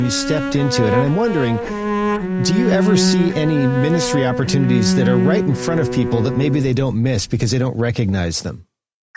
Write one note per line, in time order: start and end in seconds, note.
0.00 0.56 C#4
0.56 1.07 B3
1.07 1.62 A#3
1.68 2.20 G#3
2.20 3.31 F#3
3.31 4.42 B3
4.45 5.52 F#3
5.52 6.63 B2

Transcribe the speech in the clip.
you stepped into it. And I'm wondering, do you ever see any ministry opportunities that are right in front of people that maybe they don't miss because they don't recognize them?